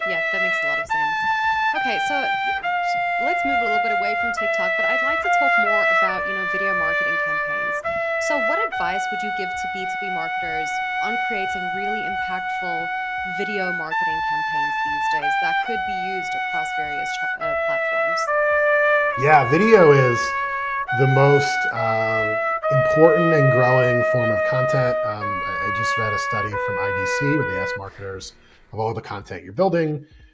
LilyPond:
\new Staff \with { instrumentName = "trumpet" } { \time 4/4 \tempo 4 = 69 e''4 a''4 g''4 f''4~ | f''4 e''4 f''8 e''8 d''4~ | d''4 e''4 fis''2~ | fis''1 |
a''4. g''8 fis''2 | e''4 d''4 cis''2 | fis''4 e''4 dis''2~ | dis''4 cis''4. b'4. | }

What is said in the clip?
Yeah, that makes a lot of sense. Okay, so let's move a little bit away from TikTok, but I'd like to talk more about, you know, video marketing campaigns. So, what advice would you give to B2B marketers on creating really impactful video marketing campaigns these days that could be used across various uh, platforms? Yeah, video is the most uh, important and growing form of content. Um, I, I, just read a study from IDC where they asked marketers of all the content you're building,